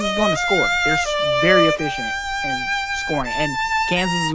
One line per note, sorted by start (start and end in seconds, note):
0.00 0.35 D#5
0.35 1.05 F5
1.05 1.77 D5
1.78 3.23 G5
3.25 3.95 A5
3.95 4.31 A#5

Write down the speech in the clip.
is going to score. They're very efficient in scoring, and Kansas is